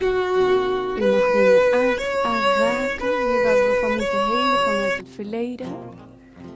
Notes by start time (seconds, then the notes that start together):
0.00 F#4
1.00 B4
1.97 C#5
3.00 B4
3.99 C#5